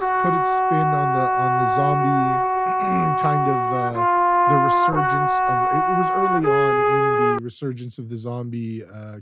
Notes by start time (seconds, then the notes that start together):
0.00 F#4
3.94 F4
4.94 F#4
6.43 G#4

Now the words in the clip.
put its spin on the on the zombie kind of uh the resurgence of it, it was early on in the resurgence of the zombie uh